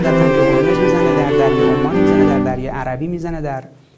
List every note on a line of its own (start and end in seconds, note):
0.00 0.33 E3
0.00 0.31 C4
0.00 1.28 G4
0.00 0.62 C5
0.33 0.64 C3
0.33 0.65 E4
0.62 0.96 B2
0.62 1.58 D4
0.62 1.25 B4
0.97 1.26 C3
1.26 1.89 D3
1.26 1.91 F#4
1.26 1.89 A4
1.58 1.89 C4
1.89 2.51 G2
1.89 2.53 B3
1.89 2.54 D4
1.89 2.51 G4